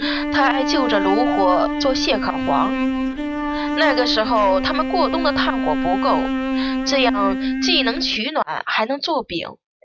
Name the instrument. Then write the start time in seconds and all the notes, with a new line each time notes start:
viola
0.00 D4
2.10 C4
3.17 D4
4.21 C4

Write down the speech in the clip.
他爱就着炉火做蟹壳黄，那个时候他们过冬的炭火不够，这样既能取暖还能做饼，